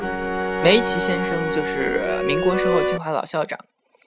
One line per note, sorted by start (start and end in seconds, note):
0.00 2.50 F#3
0.00 2.04 C#4
0.00 2.48 A#4
0.00 2.03 F#5
2.05 2.98 F#4
2.05 2.52 C#5
2.48 2.97 B3
2.48 2.96 B4
2.48 2.98 D5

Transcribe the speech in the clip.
梅贻先生就是民国时候清华老校长，